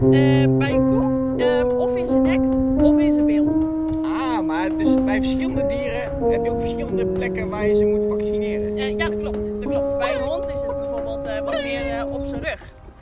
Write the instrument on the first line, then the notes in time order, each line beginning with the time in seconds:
tuba
0.00 C3
0.69 C4
1.38 B3
2.08 C4
2.76 D4
3.46 D#4
4.84 C4
5.54 C#4
6.20 A#3
6.89 F#3
7.58 G#3
9.65 C#4